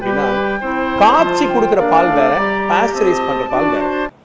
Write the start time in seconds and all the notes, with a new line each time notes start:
0.00 G3 G4 B4 G5
0.60 C4 E4 C5
1.17 F3 F4 A5
1.48 G5
1.75 A#3 D4 D5 F5
2.06 A3
2.33 G3 G4 A#5
2.92 C4 D#5 A5
3.48 D4 F#4 D5
3.79 C5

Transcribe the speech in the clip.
அப்படின்னா காய்ச்சி கொடுக்குற பால் வேறு பாஸ்டரைஸ் பண்ணுற பால் வேறு.